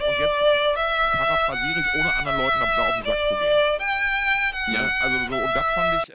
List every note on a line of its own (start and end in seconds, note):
0.00 0.76 D5
0.76 1.52 E5
1.52 2.25 F#5
2.25 3.01 E5
3.04 3.79 D5
3.79 4.52 G5
4.52 5.28 F#5
5.31 6.04 E5